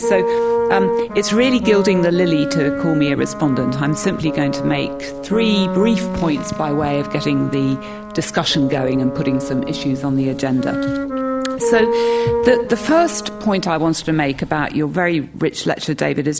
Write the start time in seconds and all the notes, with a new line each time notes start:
0.00 A#3
1.08 G#3
1.60 F#3
2.11 C#4
3.17 G#3
4.22 C#3
5.29 F#3
6.34 G#3
8.48 C#3
10.55 C#4
11.08 C4
11.59 A#3
12.65 G#3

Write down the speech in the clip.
So um, it's really gilding the lily to call me a respondent. I'm simply going to make three brief points by way of getting the discussion going and putting some issues on the agenda. So, the, the first point I wanted to make about your very rich lecture, David, is